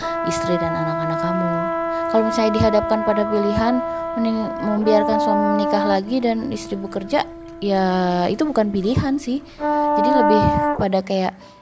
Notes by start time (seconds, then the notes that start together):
0.00 E4
4.81 D4
5.99 E4
9.58 D4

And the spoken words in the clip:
istri dan anak-anak kamu. Kalau misalnya dihadapkan pada pilihan membiarkan suami menikah lagi dan istri bekerja, ya itu bukan pilihan sih. Jadi lebih pada kayak